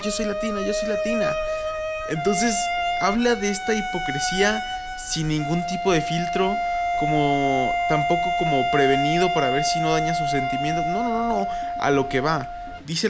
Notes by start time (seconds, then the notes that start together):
0.00 D#5
2.14 F5
3.17 F#5
5.37 F5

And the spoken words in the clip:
yo soy latina, yo soy latina. Entonces, habla de esta hipocresía sin ningún tipo de filtro como tampoco como prevenido para ver si no daña sus sentimientos. No, no, no, no, a lo que va. Dice